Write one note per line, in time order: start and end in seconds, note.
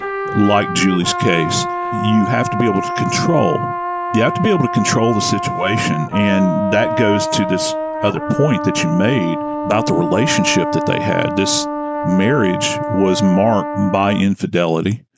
0.00 1.00 G4
1.03 6.11 F4
6.11 8.14 D#4
8.16 14.23 D4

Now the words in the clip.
like Julie's case, you have to be able to control. You have to be able to control the situation. And that goes to this other point that you made about the relationship that they had. This marriage was marked by infidelity.